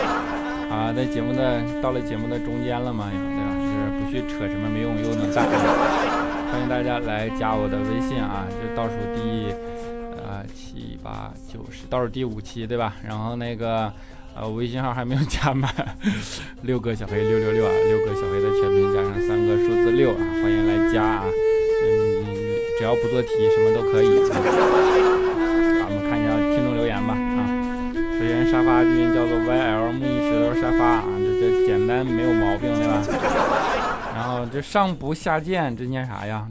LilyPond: \new Staff \with { instrumentName = "viola" } { \time 4/4 \tempo 4 = 58 d'2. cis'4 | d'2. c'4 | ais2 c'2~ | c'1~ |
c'8 a'4 g'4 f'4 e'8~ | e'8 a'4 ais'4 a'8 g'8 fis'8~ | fis'8 e'8 d'4 b4 e'4~ | e'4 d'8 e'8 fis'4 e'8 d'8 | }